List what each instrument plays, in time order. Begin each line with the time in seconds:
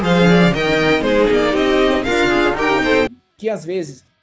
0.00 cello F3, viola G#4, violin C5 F5
0.28 violin D5
0.53 cello D#3, viola A#4, violin D#5 G5
1.01 cello G#3, viola D#4, violin G#4 C5
1.31 cello A#3, violin D5
1.52 cello C4, violin G4 D#5
2.03 cello D4, violin F4 F5, viola A#4
2.29 viola G#4
2.53 cello D#4, viola G4, violin A#4 G5
2.82 viola A4, violin C5